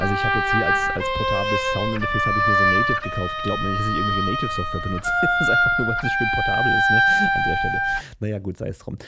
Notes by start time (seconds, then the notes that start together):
0.00 G4
0.99 C5
2.00 D5
3.00 D#5
5.03 F5
6.02 G5